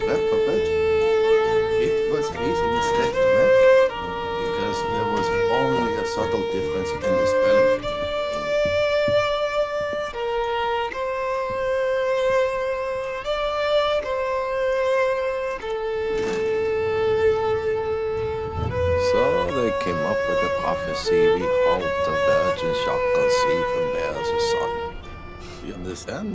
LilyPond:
\new Staff \with { instrumentName = "violin" } { \time 4/4 \tempo 4 = 77 a'2. ais'4 | c''4 ais'2.~ | ais'4 c''4 d''2~ | d''4 ais'4 c''2~ |
c''4 d''4 c''2 | a'1 | b'4 cis''2 a'8 b'8 | cis''4 b'2 ais'4 | }